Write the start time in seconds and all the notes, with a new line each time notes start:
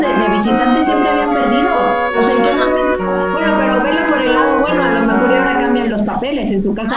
0.00 G#3 F4 C5 G#5
0.23 C#5
0.43 C4 D#4 D#5 F#5
0.85 G#3 G#4 C5
1.26 C#4 C#5 F5
1.71 B3
2.10 A#3 F#4 F#5
2.36 F5
2.54 B3 D#5
2.76 B4
2.98 F#3 A#4 C#5
3.38 G3 D#4 D#5
3.82 G#3 G#4 B4
4.23 D#3 F#4
4.66 F3 C#4 G#4
5.07 F#3 F#4 A#4
5.50 C#3 G#4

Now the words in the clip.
de, de visitante siempre habían perdido. O sea, ¿en qué Ajá. momento? Bueno, pero velo por el lado bueno, a lo mejor y ahora cambian los papeles, en su casa